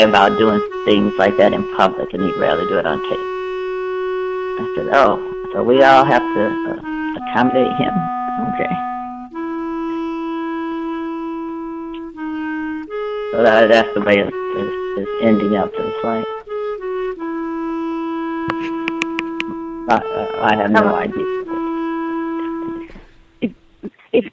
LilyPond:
\new Staff \with { instrumentName = "clarinet" } { \time 4/4 \tempo 4 = 84 gis'4 fis'2 gis'4 | fis'1 | e'4. dis'8 b2~ | b4 e'2.~ |
e'4 dis'4 gis'2 | fis'4 gis'4 a'4 gis'8 fis'8 | e'1 | a'4 gis'8 fis'8 e'2 | }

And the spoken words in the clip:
about doing things like that in public, and he'd rather do it on tape. I said, oh, so we all have to uh, accommodate him. Okay. So that, that's the way it's, it's, it's ending up. It's like I, I have no idea. If,